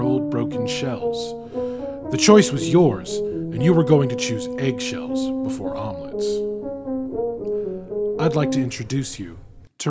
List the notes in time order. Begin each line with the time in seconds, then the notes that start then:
0.00 D4
0.51 B3
0.99 A#3
1.53 B3
1.78 C#4
2.04 D#4
2.29 B3
2.57 E3
2.84 F#3
3.06 G#3
3.31 E3
3.57 B3
5.08 C4
5.62 C#4
6.11 G#3
6.61 C#4
6.84 C4
7.13 A#3
7.39 G#3
7.63 F#3
7.89 G#3
8.17 A#3
8.39 C4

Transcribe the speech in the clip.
old broken shells. The choice was yours, and you were going to choose eggshells before omelets. I'd like to introduce you to